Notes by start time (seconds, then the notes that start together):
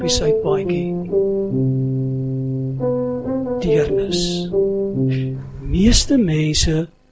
0.00 B3
0.21 A3
0.44 G3
0.64 F3
1.10 G3
1.50 C3
2.80 B3
3.25 C4
3.44 B3
3.65 A3
3.88 G3
4.08 F3
4.51 G3
4.93 C3